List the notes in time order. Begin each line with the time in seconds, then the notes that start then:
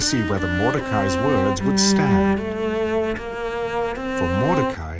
0.00 D#4
0.38 D4
0.79 C4
1.60 G3
2.37 A3
3.17 A#3
3.95 C4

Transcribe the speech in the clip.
see whether Mordecai's words would stand. For Mordecai